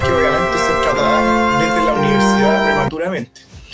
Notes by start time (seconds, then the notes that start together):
0.00 C4 G4 C5 E5
0.47 A#3
0.94 A3 F4 F5
1.93 G3 A#4 G5
2.41 E4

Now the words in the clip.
que obviamente ser tratadas desde la universidad prematuramente.